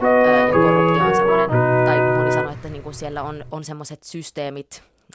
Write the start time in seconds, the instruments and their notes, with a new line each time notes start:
0.00 tuba B3, trombone F#4, horn B4, trumpet D#5
0.51 tuba E3, trombone G#4, trumpet C#5
0.99 tuba F#3, trombone F#4, horn A#4
1.27 trombone E4
1.48 tuba B2, trombone D#4, horn F#4, trumpet B4